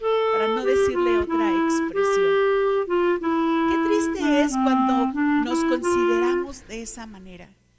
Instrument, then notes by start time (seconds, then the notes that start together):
clarinet
0.00 A4
0.62 G4
0.92 F4
1.26 E4
1.92 G4
2.87 F4
3.19 E4
4.17 D4
4.48 C4
5.13 D4
5.46 E4
5.81 F4